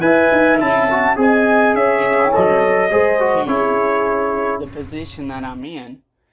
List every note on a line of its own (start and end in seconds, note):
0.00 0.29 E4
0.00 0.58 B4
0.00 1.18 E5
0.00 0.58 G#5
0.31 0.60 D#4
0.60 1.16 C#4
0.60 0.89 E4
0.60 1.17 A5
0.90 1.16 F#4
1.16 1.73 C4
1.16 2.31 G#4
1.16 1.77 D#5
1.16 1.75 G#5
1.73 2.31 C#4
1.73 2.91 C#5
1.73 2.33 E5
2.31 2.90 F#3
2.31 2.89 A4
2.31 3.46 D#5
2.90 3.46 G#3
2.90 3.19 G#4
2.90 3.47 C5
3.19 3.48 F#4
3.46 4.62 C#4
3.46 4.63 E4
3.46 4.63 G#4
3.46 4.62 C#5